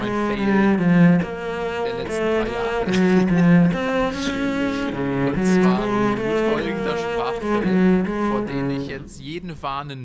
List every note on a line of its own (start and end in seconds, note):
0.00 0.38 G#3
0.38 0.78 G3
0.78 1.20 F3
1.22 2.05 A#3
2.07 2.46 A3
2.46 2.86 A#3
2.86 3.27 F#3
3.30 3.71 F3
3.73 4.13 C4
4.13 4.92 C#4
4.92 5.34 C#3
5.35 5.76 F#3
5.76 6.17 G#3
6.17 6.58 A3
6.59 7.41 A#3
7.41 7.62 G#3
7.63 8.05 F#3
8.05 8.46 G#3
8.46 8.87 C#3